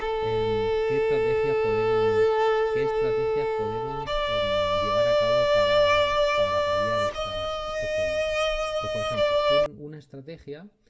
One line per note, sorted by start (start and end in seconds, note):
0.00 4.06 A4
4.06 7.11 D5
7.14 9.16 D#5
9.16 9.66 D5